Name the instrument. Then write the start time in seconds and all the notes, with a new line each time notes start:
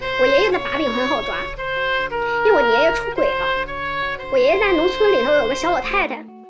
oboe
0.00 C5
0.51 C#5
1.57 C5
2.10 A#4
3.16 C5
3.66 C#5
4.18 C5